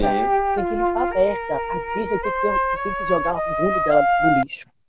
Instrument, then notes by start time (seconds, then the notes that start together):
flute
0.01 G4
0.56 F4
1.11 A#4
2.22 C5
2.76 C#5
3.34 D#5
3.90 F5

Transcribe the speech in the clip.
Sim. Tem que limpar a merda. A Disney tem que, ter, tem que jogar orgulho dela no lixo.